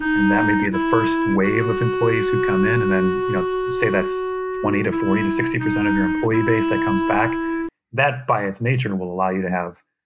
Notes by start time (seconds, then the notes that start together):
0.00 D#4
0.70 E4
1.40 F#4
4.88 E4
5.57 D#4
6.30 E4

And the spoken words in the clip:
And that may be the first wave of employees who come in. And then, you know, say that's 20 to 40 to 60% of your employee base that comes back. That by its nature will allow you to have